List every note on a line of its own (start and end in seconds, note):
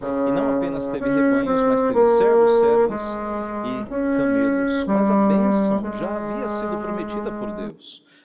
0.01 0.98 C#3
0.99 1.45 C#4
1.45 1.93 C4
1.93 2.88 A#3
2.88 3.85 G#3
3.89 4.86 C#4
4.86 5.81 G3
5.81 7.70 G#3